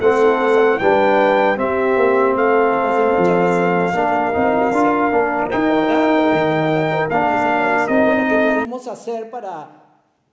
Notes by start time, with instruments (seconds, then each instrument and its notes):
0.00 tuba A3, trombone C4, horn A4, trumpet F#5
0.78 tuba G3, trombone D4, horn B4, trumpet G5
1.56 trombone C4, tuba C4, horn G4, trumpet E5
1.96 tuba A#3
2.35 tuba A3, horn A4, trumpet F5
3.17 tuba F3
3.92 tuba A#3, trombone D4, horn A#4
4.33 tuba C4, trombone D#4
4.72 tuba D4, trombone F4
5.11 tuba A#3, trombone D4
5.50 trombone D#4, tuba D#4, trumpet G5
6.32 tuba D#3
7.10 tuba A#3, trombone D4, trumpet F5
7.87 tuba C4, trombone D#4, trumpet D#5
8.28 horn A4